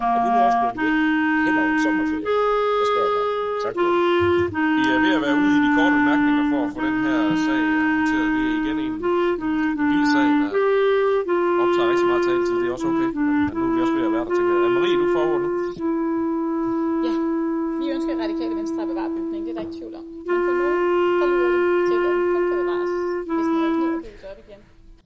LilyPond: \new Staff \with { instrumentName = "clarinet" } { \time 4/4 \tempo 4 = 80 ais4 dis'2 gis'4~ | gis'4 f'4 dis'4 d'4~ | d'4 dis'2. | f'8 dis'8 d'4 g'4 f'4~ |
f'4 e'8 d'8 e'4 f'4~ | f'4 e'2.~ | e'2. f'4~ | f'2. e'4 | }